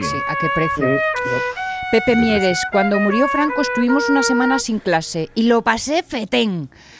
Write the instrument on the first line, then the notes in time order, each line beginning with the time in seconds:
trumpet
0.00 C#5
0.80 D#5
1.14 B4
1.55 F#5
2.72 F5
2.92 D#5
3.09 C#5
3.48 B4
3.88 A#4